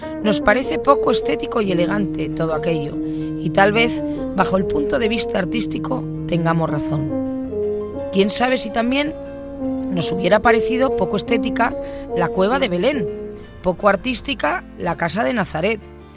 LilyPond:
\new Staff \with { instrumentName = "tuba" } { \time 4/4 \tempo 4 = 144 dis'8 d'8 c'8 ais8 a4 ais4 | dis2 ais4 dis4~ | dis4 dis'8 d'8 c'8 ais8 gis4 | ais4 dis2. |
dis'4 c'4 gis4 cis'4~ | cis'2. c'4 | ais4 a4 ais4 c'4 | cis'4 ais4 fis4 gis4 | }